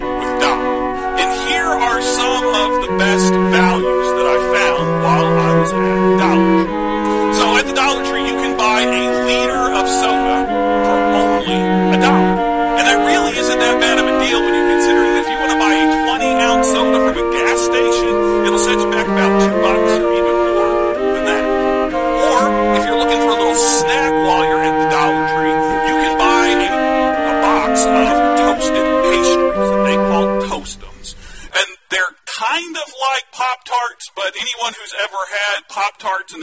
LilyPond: <<
  \new Staff \with { instrumentName = "flute" } { \time 4/4 \tempo 4 = 63 b'4 fis''4 b'4 cis''4 | d''4 cis''2 b'4 | cis''4 dis''4 fis''4 f''4 | fis''4 f''4 dis''4 gis''4 |
g''4 f''8 dis''8 d''2 | dis''4 d''4 dis''4 f''4~ | f''8. g''2.~ g''16~ | g''4 f''4 dis''8 d''4. | }
  \new Staff \with { instrumentName = "saxophone" } { \time 4/4 fis'2~ fis'8 b'8 ais'4 | b'2 ais'4 gis'4 | fis'2. b'4 | ais'4. gis'8 fis'4 ais'4~ |
ais'4 c''4 ais'2~ | ais'8 c''8 ais'8 gis'8 g'16 gis'16 g'8 c''4 | ais'1 | dis''4. d''8 c''4 b'4 | }
  \new Staff \with { instrumentName = "viola" } { \time 4/4 d'4 cis'4 d'4 fis'4~ | fis'4 g'4 fis'8 e'8 dis'4 | cis'4 b4 cis'4 d'4 | dis'4 d'4 dis'4 f'4 |
dis'4 c'4 f'2 | g'8 f'4. dis'2 | d'8 dis'16 d'16 dis'2~ dis'8 f'8 | dis'8 d'8 c'8 d'8 dis'8 f'8 g'4 | }
  \new Staff \with { instrumentName = "cello" } { \time 4/4 b4 ais4 b4 fis4 | b4 e4 fis4 gis4 | ais4 b4 ais4 gis4 | fis4 ais4 b8 c'8 d'4 |
dis'4 a4 ais4 gis4 | g8 a8 ais4 c'4 ais8 gis8 | ais4 dis2 dis'8 d'8 | c'8 ais8 a8 b8 c'4 g4 | }
>>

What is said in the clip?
with a dollar. And here are some of the best values that I found while I was at the Dollar Tree. So at the Dollar Tree, you can buy a liter of soda for only a dollar. And that really isn't that bad of a deal when you consider that if you want to buy a 20 ounce soda from a gas station, it'll set you back about two bucks or even more than that. Or if you're looking for a little snack while you're at the Dollar Tree, you can buy a a box of toasted pastries that they call Toastems. And they're kind of like Pop Tarts, but anyone who's ever had Pop Tarts in